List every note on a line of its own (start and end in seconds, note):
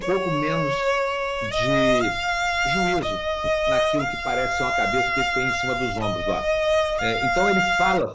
0.01 1.51 C#5
1.51 2.00 D#5
2.00 3.00 F5
3.02 4.00 D#5
4.00 6.00 F5
6.01 6.98 D#5
6.98 7.98 F5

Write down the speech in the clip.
pouco menos de juízo naquilo que parece ser uma cabeça que ele tem em cima dos ombros lá. É, então ele fala